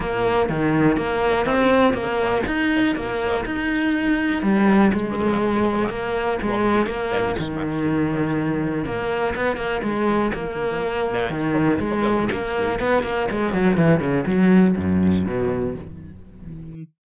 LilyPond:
\new Staff \with { instrumentName = "cello" } { \time 4/4 \tempo 4 = 122 ais4 dis4 ais4 c'4 | ais4 dis'4 ais4 dis'4~ | dis'4 g4 gis2 | ais4 gis4 ais4 dis4~ |
dis2 ais4 b8 ais8 | gis4 ais2 dis4 | gis4 ais4 b8 ais8 gis8 fis8 | e8 cis8 fis4 fis,4 b,4 | }